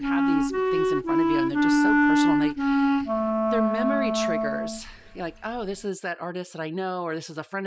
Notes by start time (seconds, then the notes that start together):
0.00 C#4
0.50 F#4
1.04 E4
1.51 D4
2.54 C#4
3.04 A3